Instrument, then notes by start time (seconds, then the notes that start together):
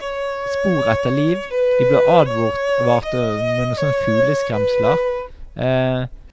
violin
0.00 C#5
1.51 B4
2.25 C#5
3.02 D#5
3.77 C#5
4.52 B4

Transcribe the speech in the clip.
spor etter liv. De ble advart øh, med noen sånne fugleskremsler. Eh,